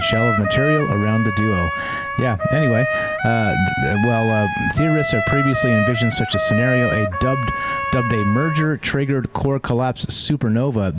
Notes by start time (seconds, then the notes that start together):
0.00 E5
0.43 D#5
0.79 C#5
2.39 D#5
3.18 F#5
3.94 G#5
4.76 E5
5.53 D#5
5.93 E5
6.11 F#5
6.32 D#5
7.12 C#5